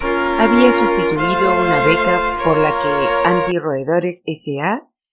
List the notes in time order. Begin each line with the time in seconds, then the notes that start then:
0.00 A#3 C#4 F4 A#4
1.15 A3 F4 C5 F5
2.33 A#3 C#5
2.39 A#4